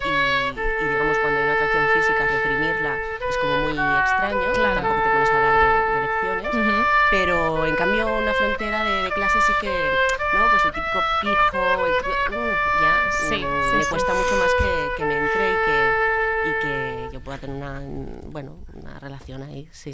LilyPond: \new Staff \with { instrumentName = "oboe" } { \time 4/4 \tempo 4 = 112 cis''4 a'2.~ | a'2 b'4 fis'4 | b'4 a'2. | d''2 b'4 c''4 |
e''4 d''4 c''4 d''4 | e''4 d''8 c''8 b'8 cis''8 d''4~ | d''4 cis''4 b'2 | a'1 | }